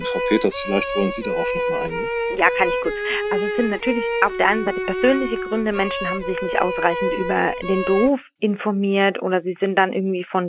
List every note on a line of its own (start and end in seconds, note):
0.00 0.47 B4
0.51 1.21 C#5
1.21 1.89 B4
1.89 2.36 A#4
2.37 2.84 B4
2.84 3.79 G#4
3.80 4.28 A#4
4.28 5.71 F#4
5.73 6.19 C#5
6.19 7.61 B4
7.61 8.09 C#5